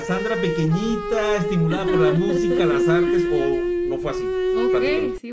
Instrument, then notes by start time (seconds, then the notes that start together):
viola
0.00 A#4
0.70 G#4
1.80 F#4
2.15 F4
4.09 F#4